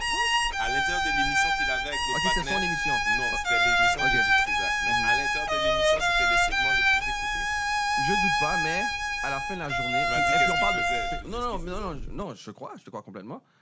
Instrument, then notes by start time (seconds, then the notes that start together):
violin
0.00 A#5
0.52 G5
1.91 A#5
2.46 G#5
3.44 F5
3.98 G5
4.46 G#5
5.48 D#5
5.99 F5
6.50 G5
7.01 G#5
9.69 F5